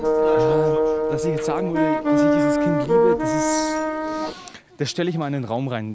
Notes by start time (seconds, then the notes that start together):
0.00 D#3
1.73 D#4
2.03 D4
2.88 A#3
3.17 D#4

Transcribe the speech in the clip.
Nein, Ja, dass ich jetzt sagen würde, dass ich dieses Kind liebe, das ist. Das stelle ich mal in den Raum rein.